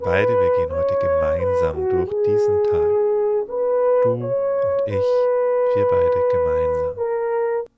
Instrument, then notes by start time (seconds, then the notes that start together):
horn
0.00 B4
0.69 C#5
1.39 B4
1.74 F#4
2.06 G#4
3.48 B4
4.20 C#5
4.90 B4
6.96 A#4